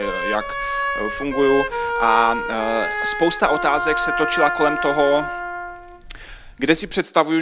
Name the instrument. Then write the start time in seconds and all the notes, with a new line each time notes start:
oboe
0.00 C5
0.38 C#5
1.29 C5
1.70 A#4
2.57 G#4
3.43 F4